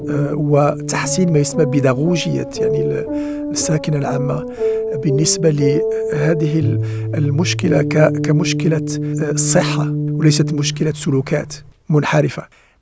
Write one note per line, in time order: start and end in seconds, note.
0.00 1.01 D3
1.01 1.52 C#4
1.52 2.02 B3
2.03 2.54 C#4
2.55 3.06 A3
3.06 3.57 D4
3.59 4.08 C#4
4.08 4.57 B3
4.57 5.05 A3
5.05 5.56 G3
5.57 6.59 A3
6.60 7.61 A2
7.63 10.68 D3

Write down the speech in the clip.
وتحسين ما يسمى بيداغوجيه يعني الساكنة العامة بالنسبة لهذه المشكلة كمشكلة صحة وليست مشكلة سلوكات منحرفة.